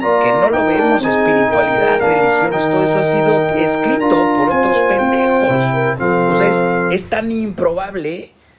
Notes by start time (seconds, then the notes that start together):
0.00 A#3 F4 D5 A#5
0.51 D#4 A#4 G5
0.77 D4
0.98 C4 D#4 G#4 G#5
1.49 A#3 A#4 G5
1.75 G#3
2.00 A#3 D4 F5
2.50 D#3 D#4 G5
3.50 D#4
3.99 D4 F4 A#5
4.47 C4 C5 G#5
4.71 A#3
4.98 C4 G5
5.48 C3 E4
5.73 A#4
5.97 F3 C4 A4 F5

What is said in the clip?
que no lo vemos, espiritualidad, religiones, todo eso ha sido escrito por otros pendejos. O sea, es, es tan improbable